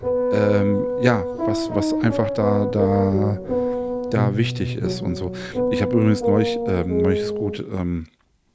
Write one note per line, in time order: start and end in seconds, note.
0.02 1.38 B3
1.38 1.69 E4
1.69 2.03 D#4
2.08 2.40 C#4
2.40 2.74 B3
2.77 3.11 A#3
3.11 3.46 F#3
3.48 4.15 B3
4.15 4.82 B2
4.82 5.51 F#3
5.55 6.20 B3
6.20 6.88 A#3
6.88 7.57 G#3